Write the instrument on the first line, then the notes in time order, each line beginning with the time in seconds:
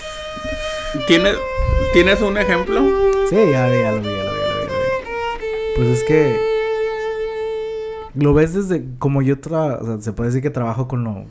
violin
0.00 D#5
0.99 D5
1.33 C5
2.36 B4
2.66 G4
3.33 C5
4.03 D5
4.68 C5
5.04 A#4
5.40 A4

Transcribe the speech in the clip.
¿Tienes tienes un ejemplo? Sí, ya, ya lo vi, ya lo vi, ya lo vi, ya lo vi. Pues es que lo ves desde como yo tra o sea, se puede decir que trabajo con lo,